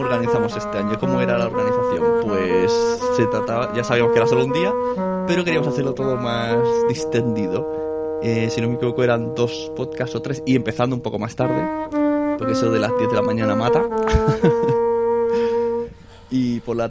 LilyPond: \new Staff \with { instrumentName = "bassoon" } { \time 4/4 \tempo 4 = 121 b8 ais8 gis4 fis4 b4 | ais8 gis8 ais4 b4 gis4 | ais4 b4 fis4 b,4 | gis4 ais4 dis2~ |
dis1~ | dis2. dis'4 | d'4 c'4 b4 c'8 ais8 | a4 ais2. | }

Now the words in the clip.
organizamos este año? ¿Cómo era la organización? Pues se trataba, ya sabíamos que era solo un día, pero queríamos hacerlo todo más distendido. Eh, si no me equivoco, eran dos podcasts o tres, y empezando un poco más tarde, porque eso de las 10 de la mañana mata. y por la